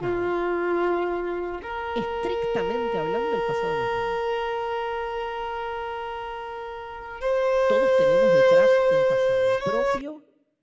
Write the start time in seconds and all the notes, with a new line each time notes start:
0.00 F4
1.62 A#4
7.20 C5
9.60 C#5